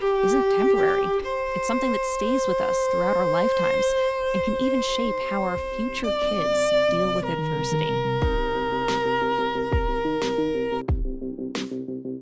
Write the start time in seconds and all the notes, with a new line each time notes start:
0.00 G4
1.24 C5
6.03 D5
7.23 A#4